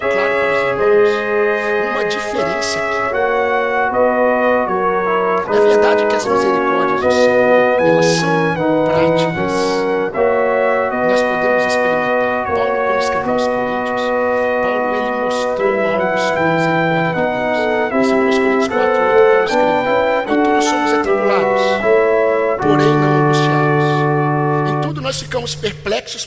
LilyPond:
<<
  \new Staff \with { instrumentName = "trumpet" } { \time 4/4 \tempo 4 = 77 e''4 dis''2 e''4 | fis''4 dis''4 cis''4 b'4 | cis''4 dis''4 gis''4 fis''4~ | fis''4 e''4 dis''2 |
cis''4 dis''2. | e''8 fis''8 g''4 fis''4 e''4 | fis''4 g''4 fis''4 e''4~ | e''4 d''2. | }
  \new Staff \with { instrumentName = "horn" } { \time 4/4 cis''4 c''2 cis''4~ | cis''4 b'4 ais'4 gis'4 | fis'2 gis'8 ais'8 b'4 | ais'4 cis''4 b'2 |
cis''4 b'2.~ | b'2~ b'8 a'8 g'4 | c''4 b'4 a'4 b'4 | cis''4 a'2. | }
  \new Staff \with { instrumentName = "trombone" } { \time 4/4 gis'1 | fis'2~ fis'8 e'8 dis'4 | cis'4 b4. cis'8 dis'4 | cis'4 fis'2.~ |
fis'1 | e'2 dis'4 e'4 | a'4 d'8 e'8 fis'8 a'8 g'8 fis'8 | e'4 fis'2. | }
  \new Staff \with { instrumentName = "tuba" } { \time 4/4 cis'4 gis2 cis'4 | ais4 b4 fis4 gis4 | ais4 b4 e4 dis8 e8 | fis4 ais4 b2 |
ais4 b2. | g8 fis8 e4 b4 c'4 | b8 a8 b8 cis'8 d'4 g4 | a4 d2. | }
>>